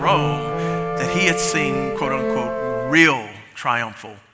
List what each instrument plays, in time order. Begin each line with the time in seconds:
0.00 double bass D3, viola A4, flute D5 F5
0.49 double bass E3
0.99 double bass F3
1.50 double bass G3
1.98 double bass A3, flute C5 E5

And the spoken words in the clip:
Rome, that he had seen, quote unquote, real triumphal